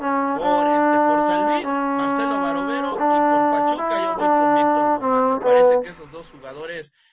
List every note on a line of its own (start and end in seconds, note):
0.00 0.41 C#4
0.41 1.62 D4
1.62 2.95 C#4
2.99 3.77 D4
3.77 4.18 E4
4.19 5.00 D4
5.00 5.41 C4
5.42 5.83 B3